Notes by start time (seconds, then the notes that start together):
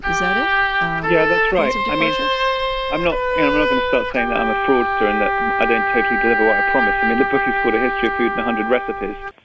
0.02 G4
1.02 A4
1.54 C5
3.10 B4
4.14 G4